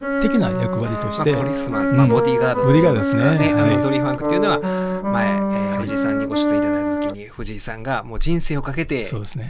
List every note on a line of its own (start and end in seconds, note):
0.01 0.40 C#4
0.40 0.82 F#3
0.83 1.25 G#3
1.27 1.69 C#3
1.69 2.07 C#4
2.07 2.49 A#3
2.52 2.94 B3
2.94 3.35 C#4
3.35 4.19 D4
4.19 4.61 D3
4.61 5.02 F#3
5.02 5.85 G3
5.85 6.27 C#4
6.30 7.14 D4